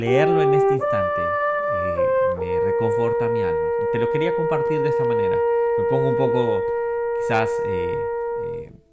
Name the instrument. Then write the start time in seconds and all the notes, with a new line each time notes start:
horn
0.05 G4
0.79 D5
1.97 C5
2.37 A#4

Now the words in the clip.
leerlo en este instante eh, me reconforta mi alma. Te lo quería compartir de esta manera. Me pongo un poco quizás eh, eh,